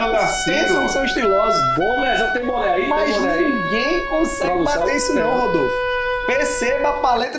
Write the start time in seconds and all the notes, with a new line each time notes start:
0.00 F#5
1.20 E5
1.79 F#5
2.42 C#5
4.79 B4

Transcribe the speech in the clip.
jumpers nascido. pensam que são estilosos. Boné, já tem boné aí? Mas boné aí? ninguém consegue Produção, bater isso não. Rodolfo. Perceba a paleta